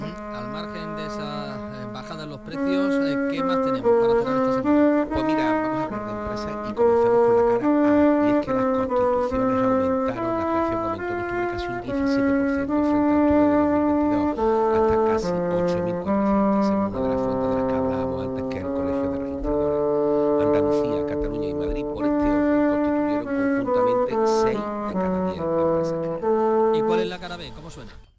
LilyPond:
\new Staff \with { instrumentName = "bassoon" } { \time 4/4 \tempo 4 = 71 gis2. cis'4 | c'8 ais8 c'8 d'8 dis'4 gis4 | ais4 d'4 c'8 b8 c'4 | e'4 f'4 cis'4 d'4~ |
d'4 a4 f4 g4 | c2 cis4 d4~ | d2 d'4. cis'8 | b8 a8 gis8 fis8 e4 a4 | }